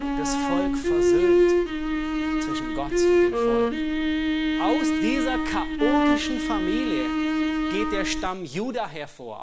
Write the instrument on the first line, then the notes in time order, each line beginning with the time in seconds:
viola
0.00 C#4
0.84 F4
1.66 D#4
2.91 F4
3.32 A#3
3.71 D#4
5.78 D4
6.19 D#4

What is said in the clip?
das Volk versöhnt zwischen Gott und dem Volk. Aus dieser chaotischen Familie geht der Stamm Juda hervor.